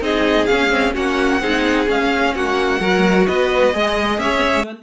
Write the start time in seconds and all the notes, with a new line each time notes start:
0.00 C4 D#4 G#4 D#5
0.46 C#4 F5
0.69 C4
0.93 A#3 C#4 F#4 F#5
1.41 C4 D#4 G#4
1.86 C#4 F5
2.34 A#3 F#4 F#5
2.80 F#3 F#4 A#4
3.27 B3 B4 D#5
3.73 G#3 G#4 D#5
4.18 C#4 C#5 E5